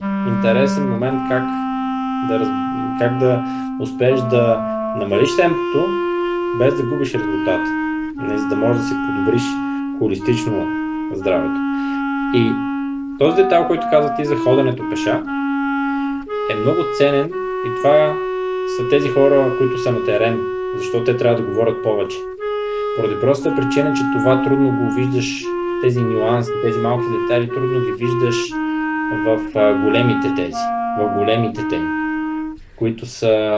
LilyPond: \new Staff \with { instrumentName = "clarinet" } { \time 4/4 \tempo 4 = 59 g4 c'2. | a4 f'2 dis'4 | cis'2 dis'4 cis'4~ | cis'4 b8 ais8 e'8 dis'8 cis'4 |
gis'4 fis'2.~ | fis'2 gis'4 cis'4~ | cis'4 f'8 fis'8 gis'8 f'8 fis'8 f'8 | dis'4 cis'4 ais4 dis'4 | }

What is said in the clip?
интересен момент как да, как да успееш да намалиш темпото, без да губиш резултат, не за да можеш да си подобриш холистично здравето. И този детал, който каза ти за ходенето пеша, е много ценен и това са тези хора, които са на терен, защото те трябва да говорят повече. Поради проста причина, че това трудно го виждаш, тези нюанси, тези малки детайли, трудно ги виждаш в големите тези, в големите теми, които са